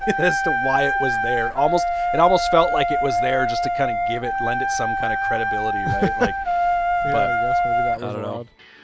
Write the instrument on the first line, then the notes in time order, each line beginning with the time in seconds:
flute
0.00 G5
1.55 F5
4.21 G5
6.45 F5